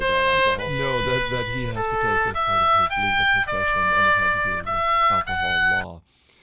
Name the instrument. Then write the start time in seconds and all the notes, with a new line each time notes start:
oboe
0.00 C5
0.58 B4
1.75 A4
2.34 E5
2.89 G5
3.47 D5
4.65 E5
5.26 F#5